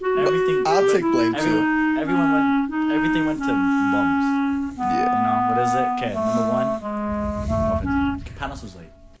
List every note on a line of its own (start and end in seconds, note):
0.00 0.67 F#4
0.67 0.99 G4
0.99 1.33 E4
1.35 2.02 D#4
2.02 2.67 C#4
2.67 3.36 D#4
3.36 4.72 C#4
4.76 6.11 B3
6.11 6.79 A3
6.79 7.47 G#3
7.47 7.81 A3
7.82 8.16 C#4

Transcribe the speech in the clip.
everything. I'll went- take blame, too. everyone, Everyone went. Everything went to bums. Yeah, You know what is it? Okay, number one. No offense. Panos was late,